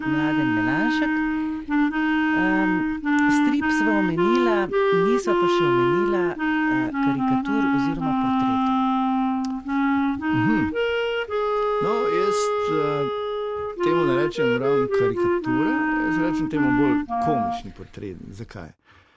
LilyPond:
\new Staff \with { instrumentName = "clarinet" } { \time 4/4 \tempo 4 = 109 dis'2. d'8 dis'8~ | dis'4. d'4 dis'4 f'8~ | f'8 g'4 f'2 dis'8~ | dis'8 cis'8 c'8 cis'4 c'4.~ |
c'4. cis'4 dis'4 ais'8~ | ais'8 gis'2.~ gis'8~ | gis'4 f'4 ais'8 gis'8 g'8 f'8 | dis'2 d'4 ais4 | }